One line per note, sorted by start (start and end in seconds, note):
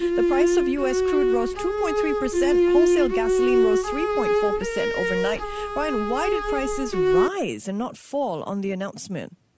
0.00 0.77 F4
0.77 1.54 F#4
1.55 2.32 G#4
2.33 3.09 F4
3.09 3.83 F#4
3.83 4.60 G#4
4.60 5.37 A#4
5.38 6.92 G#4
6.92 7.28 F#4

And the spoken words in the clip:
The price of U.S. crude rose 2.3%. Wholesale gasoline rose 3.4% overnight. Ryan, why did prices rise and not fall on the announcement?